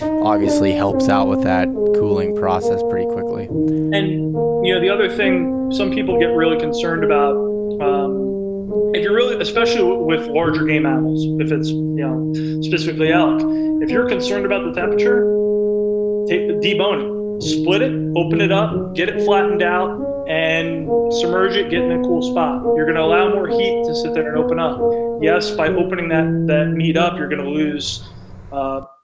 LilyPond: \new Staff \with { instrumentName = "tuba" } { \time 4/4 \tempo 4 = 69 dis'8 d'8 c'4 gis4 ais4 | dis4 ais4 c'4 ais4 | gis4 g4 gis4 ais4 | dis2. dis'4 |
b4 gis2. | dis4 e8 fis8 gis4 cis'4 | ais4 b4 ais8 gis8 ais4 | b8 ais8 gis8 fis8 e4 fis4 | }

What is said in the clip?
obviously helps out with that cooling process pretty quickly. And you know, the other thing some people get really concerned about, um, if you're really, especially with larger game animals, if it's you know specifically elk, if you're concerned about the temperature, take debone it, split it, open it up, get it flattened out, and submerge it. Get in a cool spot. You're going to allow more heat to sit there and open up. Yes, by opening that that meat up, you're going to lose uh,